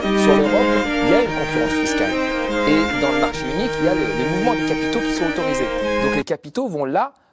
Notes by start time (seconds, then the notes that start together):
0.00 G3 D#4 G4 D#5
0.44 G#3 C5 F5
0.84 A#3 D4 A#4
1.24 D#3 D#4 G5
1.67 D#4
1.87 D4
2.09 C4 C5
2.31 A#3
2.47 G#3 F5
2.91 A#3 D4 A#4
3.33 D#3 D#4 G5
4.96 D#4
5.19 D4
5.37 C4 C5
5.61 A#3
5.80 G#3 G#5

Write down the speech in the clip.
Sur l'Europe, il y a une concurrence fiscale. Et dans le marché unique, il y a les mouvements des capitaux qui sont autorisés. Donc les capitaux vont là